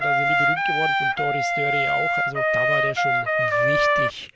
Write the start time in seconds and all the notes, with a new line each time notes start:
0.00 F5
0.56 G5
1.16 F5
2.34 D#5
2.95 F5
3.25 D#5
3.51 D5